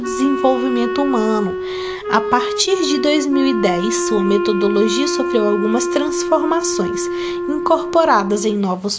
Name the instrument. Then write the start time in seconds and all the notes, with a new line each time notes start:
clarinet
0.00 F#4
2.00 G#4
2.63 F#4
3.28 F4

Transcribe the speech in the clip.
desenvolvimento humano. A partir de 2010, sua metodologia sofreu algumas transformações, incorporadas em novos